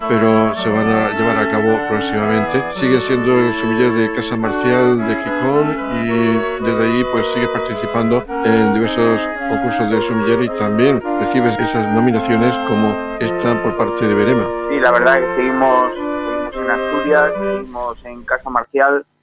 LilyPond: <<
  \new Staff \with { instrumentName = "flute" } { \time 4/4 \tempo 4 = 109 cis''4 d''4 e''4 fis''4 | e''8 d''4. cis''2 | a'4 e''2. | dis''2 e''4 fis''4 |
dis''4 f''4 cis''4 dis''4 | f''4 g''4 f''4 dis''4~ | dis''4 d''2 c''4~ | c''4 d''4 dis''4 d''4 | }
  \new Staff \with { instrumentName = "oboe" } { \time 4/4 e'4 a'2. | gis'4 a'2. | fis'4 gis'4 a'8 b'8 cis''4 | b'2. ais'4 |
gis'2 ais'4 dis'4 | ais'2 c''2 | a'4 ais'2 a'4~ | a'4 b'4 c''4. b'8 | }
  \new Staff \with { instrumentName = "clarinet" } { \time 4/4 a4. b8 cis'4 d'8 cis'8 | b4 fis'4 e'2 | fis'4 e'8 d'8 cis'4 fis'4~ | fis'2 gis'4 cis'4 |
dis'4 cis'8 dis'8 f'8 g'8 gis'8 fis'8 | f'4 dis'8 d'8 c'2 | f'1~ | f'2 g'4 gis'8 g'8 | }
  \new Staff \with { instrumentName = "bassoon" } { \time 4/4 a8 gis8 fis4 a4 d4 | e4 fis8 gis8 a2 | d'4 cis'8 b8 a8 gis8 ais4 | b4 ais4 gis4 ais4 |
c'4 cis'4 ais4 c'4 | d'4 dis'4 a2 | f4 ais2 f4 | f'8 dis'8 d'4 c'4 f8 g8 | }
>>